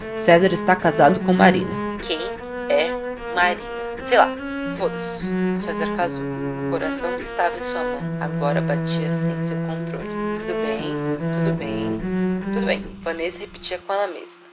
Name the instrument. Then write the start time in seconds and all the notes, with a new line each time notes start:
cello
0.00 A3
0.40 G#3
0.81 A3
1.20 F#3
1.59 G#3
2.01 A#3
2.39 B3
3.17 A#3
3.41 G#3
3.57 A#3
4.00 C4
4.38 C#4
4.80 A#3
5.21 F#3
5.60 G#3
6.01 C#3
6.81 C#4
6.98 B3
7.21 A#3
7.58 B3
8.00 E3
10.01 G#3
10.41 A3
10.79 D3
11.19 E3
11.59 A2
12.01 F#3
12.42 G3